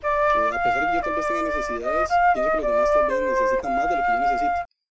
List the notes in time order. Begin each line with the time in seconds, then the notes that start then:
0.02 D5
0.51 F5
1.02 D5
1.82 D#5
2.09 F5
2.35 D#5
2.61 D5
3.09 C5
3.62 F5